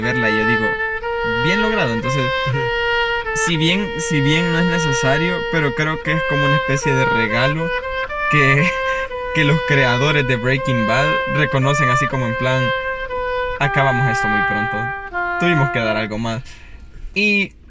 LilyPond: \new Staff \with { instrumentName = "oboe" } { \time 4/4 \tempo 4 = 119 a'2 ais'2 | c''4 ais'4. a'8 ais'4~ | ais'1 | c''4. ais'4 c''8 b'8 c''8 |
d''4 c''4 b'2~ | b'4 c''2 d''4 | c''2 b'4 g'4~ | g'2 f'2 | }